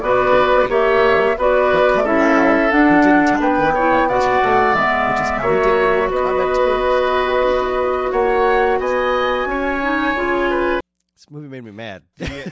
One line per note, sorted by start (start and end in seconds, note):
0.00 0.69 B3
0.00 0.68 F#4
0.00 0.69 B4
0.00 0.67 D5
0.68 1.36 A#3
0.68 1.35 G4
0.68 1.37 C#5
0.68 1.38 E5
1.37 2.04 B3
1.37 2.04 F#4
1.37 2.03 B4
1.37 2.05 D5
2.03 2.71 C#4
2.03 2.70 E4
2.03 3.38 A4
2.03 2.71 E5
2.70 3.71 D4
2.70 3.39 D4
2.70 3.38 F#5
3.39 4.40 B3
3.39 3.73 B4
3.39 4.08 G5
3.74 4.09 E4
3.74 4.08 C#5
4.08 4.76 F#4
4.08 5.41 D5
4.08 4.74 F#5
4.42 4.74 A3
4.74 5.41 G#3
4.74 5.43 B3
4.74 6.09 E5
5.41 6.09 A#3
5.41 9.81 F#4
5.41 6.08 C#5
6.10 8.12 B3
6.10 8.11 B4
6.10 8.11 D#5
8.11 8.79 A#3
8.11 8.78 C#5
8.11 8.78 F#5
8.79 9.45 B3
8.79 9.47 D#5
8.79 10.81 G#5
9.45 10.12 C#4
9.45 10.49 C#5
9.81 10.15 D#4
10.13 10.81 C#3
10.13 10.81 F4
10.49 10.81 B4